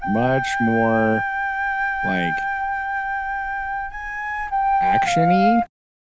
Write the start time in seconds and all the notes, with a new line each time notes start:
0.00 G5
3.90 G#5
4.50 G5
5.05 F5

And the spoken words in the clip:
Much more like actiony,